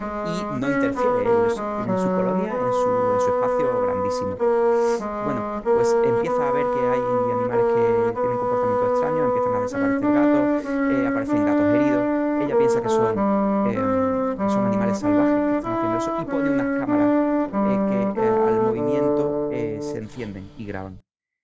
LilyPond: \new Staff \with { instrumentName = "bassoon" } { \time 4/4 \tempo 4 = 96 gis4 cis'8 b8 ais8 gis8 fis4 | b2. ais4 | gis4 ais4 b2 | ais4 b2~ b8 cis'8 |
d'4 cis'4 d'2 | ais8 a8 g4 c'4 g4 | d'4 e'4 cis'4 d'4 | g4 a4 d2 | }